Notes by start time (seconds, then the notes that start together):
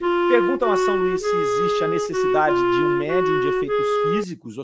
0.01 F4
0.59 F#4
1.20 G#4
2.10 F#4
2.45 F4
3.05 F#4
3.65 G#4